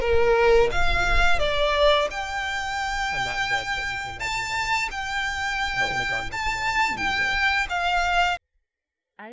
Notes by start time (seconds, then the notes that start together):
0.00 A#4
0.71 F5
1.39 D5
2.10 G5
4.19 A5
4.91 G5
6.31 A5
6.97 G5
7.69 F5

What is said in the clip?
I'm I'm And I'm Peter. in bed. I'm not in bed, but you can imagine that I am Oh, in the garden of your mind. we will. I